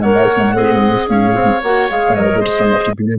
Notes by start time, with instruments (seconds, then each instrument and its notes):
0.00 bassoon A#3, clarinet A#4, oboe C#5, flute F#5
0.54 bassoon C4, clarinet G#4, oboe D#5
1.07 bassoon C#4, oboe C#5, flute F5
1.34 bassoon C4
1.62 bassoon A#3, clarinet F#4, flute F#5
1.89 bassoon G#3, clarinet G#4, flute F5
2.15 bassoon F#3, clarinet A#4, flute D#5
2.40 bassoon G#3, clarinet G#4, oboe C5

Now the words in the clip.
dann weiß man, hey, in den nächsten Minuten äh, wird es dann auf die Bühne